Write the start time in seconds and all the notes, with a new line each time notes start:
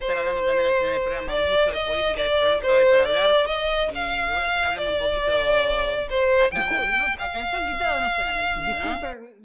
0.00 C5
1.28 D5
1.73 D#5
2.17 D5
2.62 C5
3.05 D5
3.46 D#5
3.94 F5
4.77 D5
6.10 C5
6.51 G5
7.18 F5